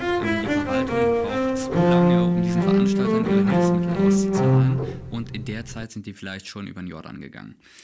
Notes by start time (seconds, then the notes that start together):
0.00 F4
0.23 E4
0.47 D4
0.66 C4
0.88 A#3
1.28 C4
1.74 F3
2.61 G3
3.04 A3
3.27 G3
3.50 F3
3.94 G3
4.36 C3